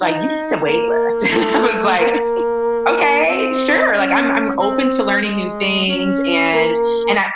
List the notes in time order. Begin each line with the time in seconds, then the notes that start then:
0.00 D#4
0.66 A#3
1.29 A3
1.98 A#3
3.27 C4
3.92 C#4
4.58 C4
5.21 G#3
5.86 C#4
6.51 A#3